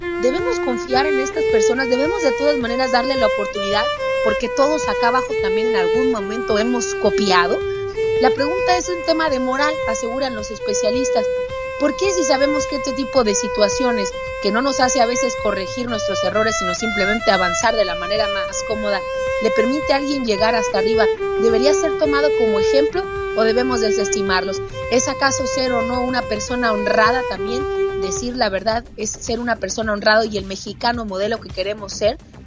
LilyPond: \new Staff \with { instrumentName = "violin" } { \time 4/4 \tempo 4 = 68 f'4 g'8 a'8 ais'4 c''4 | d''8 c''8 b'4 a'4 g'4~ | g'4 a'8 b'8 c''2 | b'4 c''2 b'4 |
c''2 d''8 e''8 f''8 e''8 | d''4 c''2 b'8 a'8 | g'4 a'4 g'2 | c''2 b'4 g'4 | }